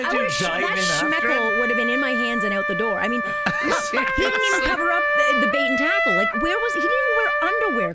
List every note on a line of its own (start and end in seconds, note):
0.03 3.97 D5
3.97 4.75 C5
4.76 5.52 D5
5.52 6.31 E5
6.33 7.91 D5